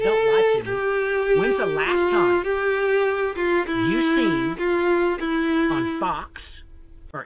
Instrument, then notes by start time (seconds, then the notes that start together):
violin
0.00 A4
0.65 G4
1.87 F4
2.44 G4
3.36 F4
3.66 E4
4.58 F4
5.20 E4